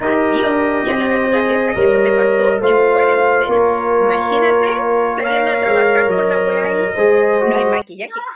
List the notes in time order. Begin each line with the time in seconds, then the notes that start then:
0.00 D#4 G4 A#4 D#5
0.43 D4
0.86 C4 C5
1.32 G#4
1.74 G3 A#4 C#5
2.60 A3 F4 C5 F5
3.46 A#3 A#4 C#5
5.19 A#4 C#5 F5
5.66 G#3
6.07 F#3 D#5
6.94 G#3 G#4 C5
7.40 F#4